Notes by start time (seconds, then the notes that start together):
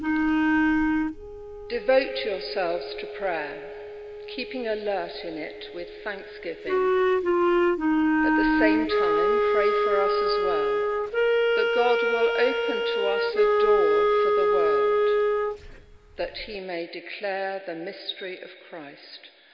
0.00 D#4
1.10 G#4
6.66 F#4
7.22 F4
7.77 D#4
8.86 G#4
11.12 A#4
13.33 G#4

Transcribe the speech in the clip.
Devote yourselves to prayer, keeping alert in it with thanksgiving. At the same time, pray for us as well that God will open to us a door for the world, that he may declare the mystery of Christ,